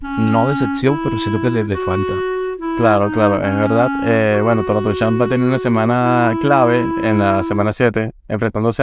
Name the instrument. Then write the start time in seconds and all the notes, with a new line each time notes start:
clarinet
0.02 C#4
0.83 E4
1.72 F#4
2.58 E4
3.00 D#4
3.39 C#4
4.30 F#4
6.00 E4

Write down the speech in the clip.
no decepción, pero siento que le, le falta. Claro, claro, es verdad. Eh, bueno, Toronto Champ va a tener una semana clave en la semana 7, enfrentándose